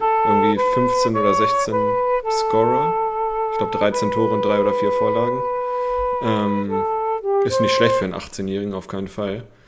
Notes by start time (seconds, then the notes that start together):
0.00 A4
0.55 B4
1.12 C#5
1.69 B4
2.22 A4
3.89 B4
6.66 A4
7.20 G4
7.48 C5